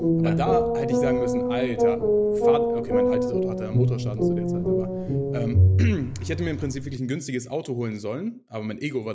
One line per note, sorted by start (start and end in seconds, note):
0.00 0.44 E3
0.46 0.89 A#3
0.89 1.77 B3
1.77 2.00 A#3
2.00 2.41 G#3
2.41 2.85 A#3
2.90 3.32 B3
3.32 3.73 F#3
3.73 4.17 B2
4.19 4.63 F3
4.64 5.08 F#3
5.08 5.52 C#3
5.52 5.96 F#2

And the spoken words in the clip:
Aber Ja. da hätte ich sagen müssen, Alter, fahr, okay, mein altes Auto hatte einen Motorschaden zu der Zeit, aber ähm, ich hätte mir im Prinzip wirklich ein günstiges Auto holen sollen, aber mein Ego war